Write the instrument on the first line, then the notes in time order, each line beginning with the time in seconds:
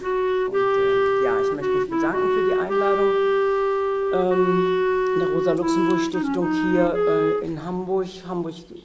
clarinet
0.00 F#4
0.50 G4
1.58 F#4
1.88 E4
2.10 F#4
2.67 G4
4.27 F#4
5.58 E4
6.10 D#4
6.23 C#4
6.38 D#4
6.90 G#4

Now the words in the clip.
Und ähm, ja, ich möchte mich bedanken für die Einladung ähm, der Rosa-Luxemburg-Stiftung hier äh, in Hamburg. Hamburg